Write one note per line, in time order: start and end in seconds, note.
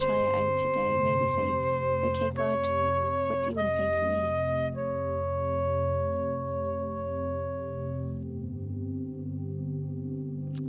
0.00 2.33 C5
2.34 3.51 C#5
3.55 4.72 D#5
4.72 8.23 C#5